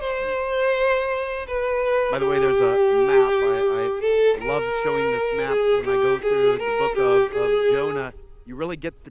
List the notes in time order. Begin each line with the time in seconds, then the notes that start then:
0.00 C5
1.47 B4
2.18 G4
4.00 A4
4.40 A#4
5.47 G#4
5.85 G4
6.22 G#4
6.59 A#4
6.94 G4
7.32 G#4